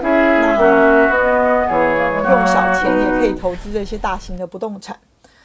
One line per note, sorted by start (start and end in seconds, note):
0.00 0.57 C#4
0.00 0.56 E4
0.00 0.59 G#4
0.00 1.12 E5
0.56 1.08 A#3
0.56 1.12 C#4
0.56 1.67 F#4
1.08 1.64 B3
1.08 1.96 B3
1.08 1.69 D#5
1.67 2.25 E3
1.67 2.22 G#4
1.67 2.80 C#5
1.96 2.10 A#3
2.10 2.23 G#3
2.22 2.82 F#3
2.22 2.79 A#3
2.22 3.34 F#4
2.80 3.38 B2
2.80 3.36 D#4
2.80 3.37 B4